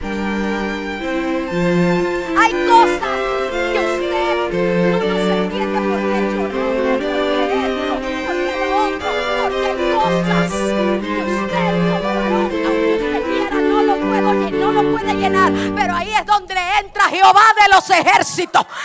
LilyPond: <<
  \new Staff \with { instrumentName = "violin" } { \time 4/4 \tempo 4 = 120 g''2. a''4~ | a''4 g''8 f''8 e''4 f''8 e''8 | d''4 c''4 d''4 b'4~ | b'4 c''4 d''4 dis''4 |
g''2 f''4 dis''8 d''8 | dis''8 f''8 d''4 c''4 d''4~ | d''4 c''4 b'4 a'4 | b'4 a'4 g'2 | }
  \new Staff \with { instrumentName = "violin" } { \time 4/4 ais'2 c''2~ | c''4 b'4 c''2~ | c''8 ais'8 a'2 g'4~ | g'4. fis'8 g'2 |
c''2 d''4 c''8 b'8 | c''8 d''8 b'4 c''2 | b'4 a'4. g'8 d'4~ | d'4 fis'4 d'2 | }
  \new Staff \with { instrumentName = "viola" } { \time 4/4 d'2 e'4 f'4~ | f'8 e'8 f'4 g'4 f'4~ | f'2 d'2~ | d'4 c'4 d'4 c'8 d'8 |
dis'8 f'8 g'4 gis'8 g'4 f'8 | g'8 gis'8 g'8 f'8 dis'8 f'16 g'16 gis'4 | g'8 f'8 e'4 d'8 e'8 fis'4 | g'4 d'4 ais2 | }
  \new Staff \with { instrumentName = "cello" } { \time 4/4 g2 c'4 f4 | f'8 e'8 d'4 c'8 ais16 c'16 a4 | ais4 f4 fis4 g4~ | g4 a4 b4 c'4~ |
c'8 d'8 dis'4 b4 c'4 | f4 g4 gis8 g8 f4 | g4 a4 b8 c'8 d'4 | g4 d4 g,2 | }
>>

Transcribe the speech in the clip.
Hay cosas que usted no nos entiende por qué lloramos, por qué esto, por qué lo otro, porque hay cosas que usted como varón, aunque usted quiera, no lo, puedo, puede llenar. Pero ahí es donde entra Jehová de los ejércitos.